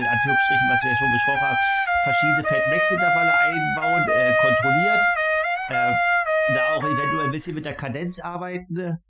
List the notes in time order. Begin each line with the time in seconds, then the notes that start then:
0.00 G#5
0.27 G5
0.81 G#5
1.35 G5
1.86 F5
2.43 D#5
2.97 F5
3.52 F#5
3.81 F5
4.07 D#5
4.62 F5
5.16 D#5
5.43 F5
5.56 F#5
5.72 F5
6.25 D#5
6.81 C#5